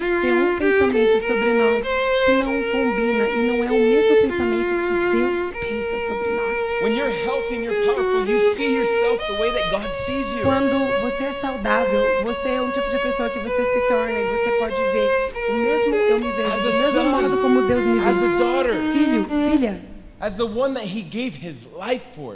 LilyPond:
\new Staff \with { instrumentName = "violin" } { \time 4/4 \tempo 4 = 98 f'4 g'8 a'8 ais'4 c''4 | ais'2 a'4 f'4~ | f'4 ais'2.~ | ais'8 gis'8 fis'8 gis'8 ais'4 dis''4 |
cis''2. c''4 | cis''2 b'4 ais'4 | c''4 ais'4 gis'8 cis''4. | fis'4 f'4. dis'4 d'8 | }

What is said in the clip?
ter um pensamento sobre nós que não combina e não é o mesmo pensamento que Deus pensa sobre nós. When you're healthy and you're powerful, you see yourself the way that God sees you. Quando você é saudável, você é um tipo de pessoa que você se torna e você pode ver o mesmo, eu me vejo As a do mesmo son, modo como Deus me as a vê. daughter, Filho, filha, as the one that He gave His life for.